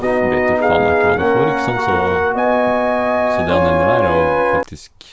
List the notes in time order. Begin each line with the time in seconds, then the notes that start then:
0.00 B3 D#4 F#4 D#5
0.60 G#4 F5
1.16 A#3 C#4 A#4 F#5
1.76 F#4
2.34 B3 D#5 G#5
3.48 C#4 F4 C#5
4.06 B4